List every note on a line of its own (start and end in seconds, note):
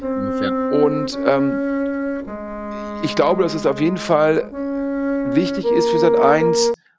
0.00 1.10 C4
1.10 2.23 C#4
2.26 4.50 G#3
4.50 5.62 C#4
5.62 6.74 A#3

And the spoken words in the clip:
ungefähr. Und ähm, ich glaube, dass es auf jeden Fall wichtig ist für Sat 1,